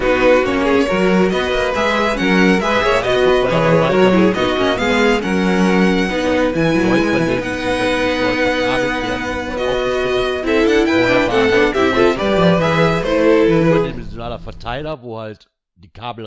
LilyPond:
<<
  \new Staff \with { instrumentName = "violin" } { \time 4/4 \tempo 4 = 138 b'4 cis''2 dis''4 | e''4 fis''4 e''4 dis''4 | cis''2 dis''4 f''4 | fis''2. gis''4~ |
gis''4 fis''2.~ | fis''2 dis''2 | e''8 fis''8 g''4 fis''4 e''4 | d''4 e''4 c''4 b'4 | }
  \new Staff \with { instrumentName = "violin" } { \time 4/4 fis'4. gis'8 ais'4 b'4~ | b'4 ais'4 b'8 cis''8 dis''8 b'8~ | b'4 ais'8 gis'8 fis'4 gis'4 | ais'2 b'2~ |
b'1~ | b'1 | a'4 b'4 a'4 g'8 a'8 | b'2~ b'8 a'4 gis'8 | }
  \new Staff \with { instrumentName = "viola" } { \time 4/4 dis'4 cis'4 fis'2 | gis'4 cis'4 gis'4 fis'4 | gis'4 fis'8 e'8 dis'8 cis'8 b4 | cis'2 dis'4 e'4~ |
e'4 dis'2.~ | dis'2 fis'2 | e'4. d'8 c'8 d'8 e'8 f'8 | g'4 gis'4 e'2 | }
  \new Staff \with { instrumentName = "cello" } { \time 4/4 b4 ais4 fis4 b8 ais8 | gis4 fis4 gis8 ais8 b4 | e4 fis4 b8 ais8 gis4 | fis2 b4 e8 fis8 |
gis8 e16 a16 b2.~ | b1 | c'8 d'8 e'4 a8 b8 c'4 | g8 f8 e4 a4 e4 | }
>>